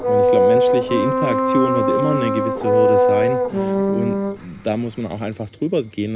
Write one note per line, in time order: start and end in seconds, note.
0.00 0.85 B3
0.85 2.59 C4
2.62 3.49 B3
3.49 4.36 G3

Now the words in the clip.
Und ich glaube, menschliche Interaktion wird immer eine gewisse Hürde sein. Mhm. Und da muss man auch einfach drüber gehen.